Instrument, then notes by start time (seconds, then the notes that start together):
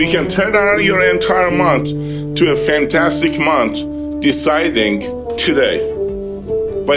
tuba
0.00 E3
0.23 F#3
0.47 G#3
0.73 E3
0.98 A3
1.48 D3
2.45 A3
2.92 D4
4.76 C#4
5.00 B3
5.25 A#3
5.49 B3
5.73 A3
5.95 G3
6.47 A3
6.69 G3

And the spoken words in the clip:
you can turn around your entire month to a fantastic month, deciding today. But